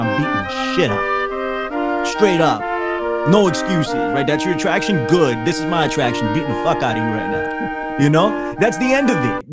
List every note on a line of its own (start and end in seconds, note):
0.00 0.42 C3
0.00 0.19 D#4
0.00 0.21 C5
0.00 0.85 G5
0.21 0.43 D4
0.21 0.42 D5
0.42 0.86 C4
0.42 0.85 D#5
0.85 1.28 B3
0.85 1.72 G4
0.85 1.28 D5
0.85 1.29 D5
1.29 1.69 C4
1.29 1.70 C5
1.29 1.70 D#5
1.69 2.12 D4
1.69 2.15 F4
1.69 2.56 A#4
1.69 2.12 F5
2.13 2.56 D#4
2.13 2.37 D#4
2.13 2.56 G5
2.37 2.58 D4
2.57 2.99 F4
2.57 3.40 F4
2.57 3.02 A4
2.57 2.78 F5
2.78 2.98 D#5
2.98 3.42 A#3
2.98 3.44 A#4
2.98 3.40 D5
3.40 3.83 D#4
3.40 3.87 G4
3.40 3.85 D#5
3.47 3.85 C4
3.85 4.26 A#3
3.85 4.27 D4
3.85 8.80 A#4
3.85 4.27 F5
4.26 4.68 D#4
4.26 5.98 D#4
4.26 5.99 G5
4.70 5.56 D#3
5.56 5.98 D#4
5.98 6.84 D4
5.98 6.21 F4
5.98 6.42 A#5
6.21 6.42 D#4
6.42 6.87 F4
6.42 6.85 G#5
6.85 7.27 D#4
6.85 8.15 D#4
6.85 8.10 G5
7.27 7.70 D#3
7.72 8.15 D#4
8.10 8.55 D4
8.10 8.55 F4
8.10 8.53 G#5
8.55 8.98 D#4
8.55 9.41 G5
8.80 8.99 C5
8.99 9.41 B3
8.99 9.41 D4
8.99 9.41 D5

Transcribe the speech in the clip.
I'm beating the shit out of them. Straight up. No excuses, right? That's your attraction. Good. This is my attraction. Beating the fuck out of you right now. you know, that's the end of it.